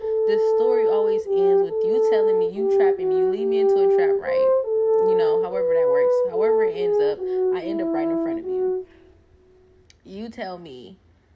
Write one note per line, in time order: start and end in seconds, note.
0.00 1.25 A4
1.25 1.67 G4
1.68 2.52 A4
2.54 2.96 G4
2.96 3.36 F#4
3.36 4.20 G4
4.23 4.63 C5
4.63 5.48 A4
5.49 6.31 B4
6.31 6.72 A4
6.72 7.15 G#4
7.18 7.60 F#4
7.60 8.43 E4
8.43 8.85 F#4